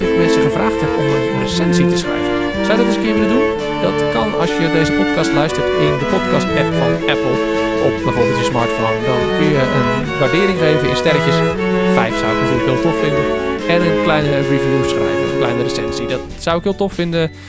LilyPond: <<
  \new Staff \with { instrumentName = "violin" } { \time 4/4 \tempo 4 = 118 a'4 c''2. | d''2 cis''4 d''4~ | d''8. fis''2 d''4 e''16~ | e''4~ e''16 d''8 cis''2 b'16~ |
b'8. cis''4 dis''4 e''4 fis''16~ | fis''8. dis''4 e''4 cis''4 e''16~ | e''8. cis''2 c''4~ c''16 | cis''1 | }
  \new Staff \with { instrumentName = "violin" } { \time 4/4 e'4 a'2. | f'4 ais'4 a'2~ | a'2~ a'8. b'4~ b'16~ | b'8. a'8 gis'8 a'2 b'16~ |
b'8. a'2 b'4 cis''16~ | cis''8. b'2 a'4 b'16~ | b'4~ b'16 a'16 gis'16 fis'4 gis'4~ gis'16~ | gis'1 | }
  \new Staff \with { instrumentName = "viola" } { \time 4/4 c'4 e'2 f'4 | d'4 e'2 a4~ | a8. d'4. e'8 fis'4 b16~ | b8. e'2.~ e'16~ |
e'4.~ e'16 fis'4 b4 fis'16~ | fis'4.~ fis'16 gis'4 fis'4 e'16~ | e'4.~ e'16 dis'8 cis'8 dis'4~ dis'16 | f'1 | }
  \new Staff \with { instrumentName = "cello" } { \time 4/4 a4. ais8 a8 g8 f4 | ais4 g4 a4 d4~ | d8. d'4. cis'8 b8 a8 gis16~ | gis16 fis8 e4 a2 gis16~ |
gis8. a4 gis8 fis8 gis4 ais16~ | ais8. b4 e4 fis4 gis16~ | gis8. a2 gis4~ gis16 | cis1 | }
>>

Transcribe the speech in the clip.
ik mensen gevraagd heb om een recensie te schrijven. Zou je dat eens een keer willen doen? Dat kan als je deze podcast luistert in de podcast-app van Apple op bijvoorbeeld je smartphone. Dan kun je een waardering geven in sterretjes. Vijf zou ik natuurlijk heel tof vinden. En een kleine review schrijven, een kleine recensie. Dat zou ik heel tof vinden.